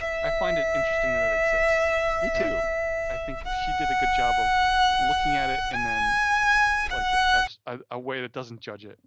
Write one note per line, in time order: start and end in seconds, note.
0.00 3.44 E5
3.44 5.73 F#5
5.73 6.88 G#5
6.90 7.47 F#5